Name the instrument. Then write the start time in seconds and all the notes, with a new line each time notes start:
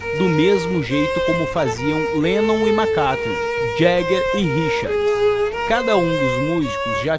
violin
0.00 A#4
0.89 C5
1.56 A#4
1.64 A4
1.76 A#4
2.22 A4
3.07 A#4
3.97 C5
4.42 A#4
4.86 G#4
5.51 A#4
5.72 C5
6.62 C#5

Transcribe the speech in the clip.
do mesmo jeito como faziam Lennon e McCartney, Jagger e Richards. Cada um dos músicos já